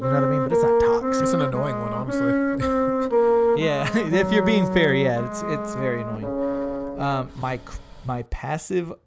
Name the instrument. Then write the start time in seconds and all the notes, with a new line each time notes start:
bassoon
0.00 C4
0.49 A#3
1.00 C4
1.52 G#3
2.06 C#4
2.59 C4
3.09 A#3
3.58 G#3
4.10 F#3
5.14 G#3
6.21 C#3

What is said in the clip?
You know what I mean? But it's not toxic. It's an annoying one, honestly. Yeah, if you're being fair, yeah, it's it's very annoying. Um, my my passive